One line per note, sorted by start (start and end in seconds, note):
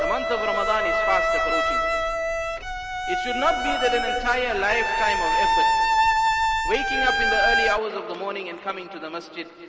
0.00 2.59 E5
2.61 4.67 F#5
4.67 6.73 A5
6.73 7.77 G5